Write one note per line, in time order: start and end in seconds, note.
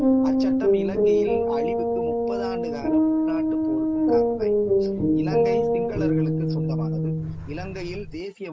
0.00 0.62 C4
0.62 0.93 G3
0.95 1.26 G#3
1.26 2.83 A#3
2.83 4.07 D#4
4.07 4.38 A#3
4.38 4.67 G#3
4.67 4.98 G3
4.99 5.30 D#3
5.31 5.93 A#3
5.95 7.20 D#3